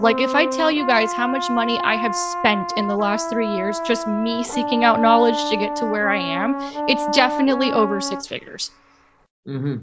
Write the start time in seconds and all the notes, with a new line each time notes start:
0.00 C4
0.75 F4
2.98 E4
4.52 D4
5.99 C#4
6.72 D4
7.49 C#4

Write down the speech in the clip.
Like if i tell you guys how much money i have spent in the last three years just me seeking out knowledge to get to where i am it's definitely over six figures. Mm-hmm.